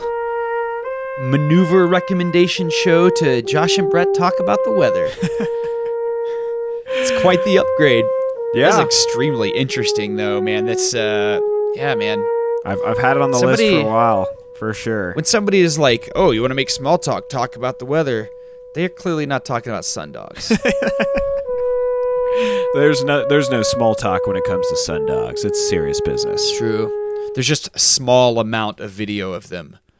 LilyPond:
\new Staff \with { instrumentName = "horn" } { \time 4/4 \tempo 4 = 70 ais'4 c''2 ais'4 | g'4 c''4 ais'2 | c''4.~ c''16 ais'4. gis'8 fis'16~ | fis'8. gis'4 ais'4 b'4 cis''16~ |
cis''8. b'2.~ b'16~ | b'1 | cis''4 b'2 cis''4 | b'4 a'8 gis'2~ gis'8 | }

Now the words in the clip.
maneuver recommendation show to Josh and Brett talk about the weather. it's quite the upgrade. That's Yeah. extremely interesting, though, man. That's, uh, yeah, man. I've I've had it on the Somebody- list for a while, for sure. When somebody is like, oh, you want to make small talk, talk about the weather, they're clearly not talking about sundogs. There's no there's no small talk when it comes to sundogs. It's serious business. True. There's just a small amount of video of them.